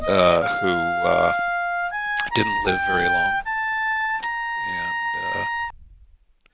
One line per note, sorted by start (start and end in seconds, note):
0.00 0.38 D#5
0.40 1.91 F5
1.91 2.29 G#5
2.30 2.65 A#5
2.65 3.41 G5
3.45 4.20 A5
4.21 5.70 A#5